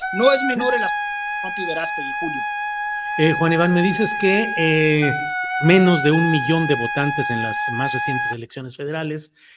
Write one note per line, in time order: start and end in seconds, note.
0.00 0.56 F#5
0.58 5.01 G#5
5.01 6.11 F#5
6.11 8.33 G#5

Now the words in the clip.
No es menor el asunto de Trump y Verástegui, Julio. Eh, Juan Iván, me dices que eh, menos de un millón de votantes en las más recientes elecciones federales